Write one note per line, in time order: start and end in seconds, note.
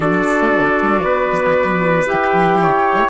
0.00 1.02 D4
0.00 2.05 F#4
0.00 1.02 A4
0.00 2.06 D5
1.02 2.06 B3
1.02 2.59 B4
2.05 3.09 E4
2.05 3.09 G4
2.05 3.09 G5
2.62 3.09 C#5